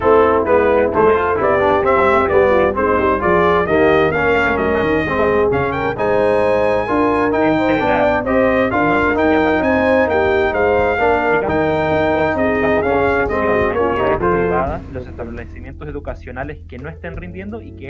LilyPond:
<<
  \new Staff \with { instrumentName = "trumpet" } { \time 4/4 \tempo 4 = 131 a'4 b'4 c''4 d''4 | e''4 d''4 c''4 d''4 | dis''4 f''4 dis''2 | f''8 g''8 gis''2. |
g''2 dis''4 f''4 | g''4 gis''4 g''4 f''4~ | f''4 g''2 dis''4 | f''4 dis''4 cis''4 c''4 | }
  \new Staff \with { instrumentName = "horn" } { \time 4/4 e'2~ e'8 a'8 g'4~ | g'4. f'8 dis'4 gis'4 | g'4 ais'2 gis'4~ | gis'8 ais'8 c''2 ais'4~ |
ais'8 c''8 d''4 c''4 ais'4~ | ais'4 c''4 g'4 c''4 | ais'2. gis'4~ | gis'4. fis'8 f'8 g'8 a'4 | }
  \new Staff \with { instrumentName = "trombone" } { \time 4/4 c'4 b4 a8 f'8 e'8 d'8 | c'4 b4 c'4 f'4 | ais4 cis'2 c'4 | cis'4 dis'2 f'4 |
dis'4 d'4 g'4 f'4 | dis'1 | d'4 dis'2. | cis'4 c'4 cis'8 dis'8 f'4 | }
  \new Staff \with { instrumentName = "tuba" } { \time 4/4 a4 gis4 a4 b4 | c'4 g4 gis8 g8 f4 | dis4 ais4 fis8 dis8 gis4 | cis4 gis2 d'4 |
dis'4 b4 c'4 d'4 | dis'4 c'4 ais4 gis4 | ais4 dis4 dis'4 c'4 | cis'4 gis4 ais4 f4 | }
>>